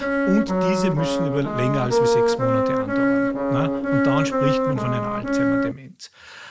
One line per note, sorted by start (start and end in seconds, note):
0.00 0.45 C#4
0.48 0.95 F#3
0.95 1.42 C#3
1.44 1.89 G#3
1.89 2.37 A#3
2.37 2.85 C4
2.86 3.33 C#4
3.33 3.81 C#3
3.82 4.29 C#4
4.30 4.74 C4
4.74 5.22 G#3
5.22 5.69 C#4